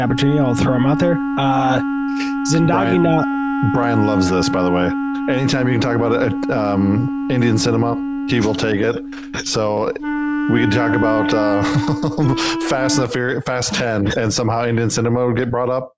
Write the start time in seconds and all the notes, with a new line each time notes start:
0.00 C#4
9.99 D4
12.20 E4
12.76 D4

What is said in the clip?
opportunity, I'll throw him out there. Uh, Zindagi Brian loves this, by the way. Anytime you can talk about it, um, Indian cinema, he will take it. So we could talk about uh, Fast and the Furious, Fast Ten, and somehow Indian cinema would get brought up.